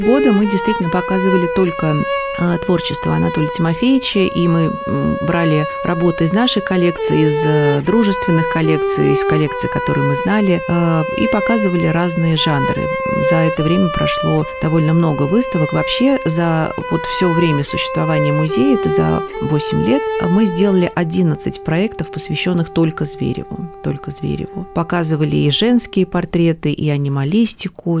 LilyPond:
\new Staff \with { instrumentName = "violin" } { \time 4/4 \tempo 4 = 73 gis'8 ais'8 b'4 cis''4 b'4~ | b'4 cis''2.~ | cis''8 a'4 b'4 g'4 b'8~ | b'8 c''2~ c''8 b'8 c''8~ |
c''8 d''4 c''2~ c''8~ | c''8 b'4 c''4 g'4 a'8~ | a'4. g'2~ g'8~ | g'1 | }